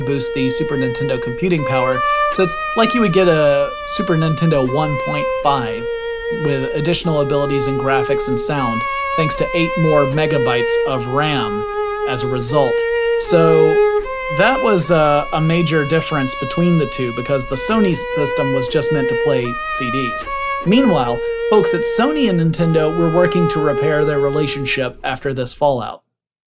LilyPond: \new Staff \with { instrumentName = "viola" } { \time 4/4 \tempo 4 = 77 ais'2 c''8 d''8 dis''4 | d''2 c''4 ais'4~ | ais'4 gis'2 cis''4 | c''4 ais'4 gis'2 |
ais'4 gis'4 c''4 cis''4~ | cis''2~ cis''8 b'16 ais'16 b'4 | ais'4 dis''4 cis''8 b'8 ais'4~ | ais'4 gis'2. | }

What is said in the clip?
boost the Super Nintendo computing power, so it's like you would get a Super Nintendo 1.5 with additional abilities in graphics and sound, thanks to 8 more megabytes of RAM as a result. So, that was a, a, major difference between the two because the Sony system was just meant to play CDs. Meanwhile, folks at Sony and Nintendo were working to repair their relationship after this fallout.